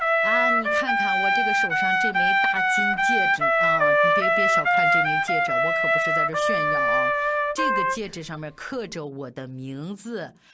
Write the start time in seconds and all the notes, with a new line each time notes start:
0.00 E5
0.64 D5
0.86 G5
1.69 F#5
2.13 G5
2.54 F#5
2.97 G5
3.39 E5
3.79 D5
4.21 E5
4.64 F5
5.04 G5
5.27 F5
5.48 E5
6.33 D5
7.57 C5